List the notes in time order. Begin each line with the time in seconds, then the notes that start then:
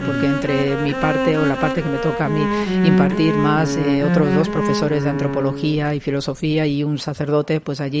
0.00 C#4
0.46 C4
0.67 A#3
0.91 C4
1.34 C#4
1.54 C4
1.79 A#3
2.23 G#3
2.66 F#3
3.12 G#3
3.56 C#3
4.02 F3
4.22 F#3
4.44 G#3
4.87 C#3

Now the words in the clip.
Porque entre mi parte o la parte que me toca a mí impartir más eh, otros dos profesores de antropología y filosofía y un sacerdote, pues allí